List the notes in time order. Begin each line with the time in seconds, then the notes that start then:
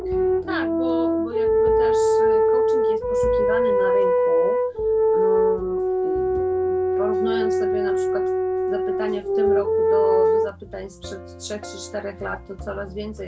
0.00 F#4
0.44 E4
1.30 A4
3.01 B4
4.75 A4
5.59 F#4
9.23 G4
9.63 A4